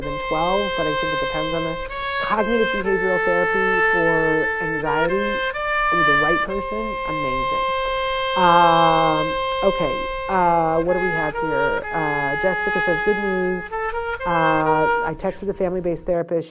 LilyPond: \new Staff \with { instrumentName = "oboe" } { \time 4/4 \tempo 4 = 127 c''1 | cis''4 c''4 a'2~ | a'2~ a'16 ais'8 c''4 d''16~ | d''4.~ d''16 c''2~ c''16~ |
c''1~ | c''2. gis'4 | ais'4 gis'2.~ | gis'4 a'8 ais'8 c''4 ais'4 | }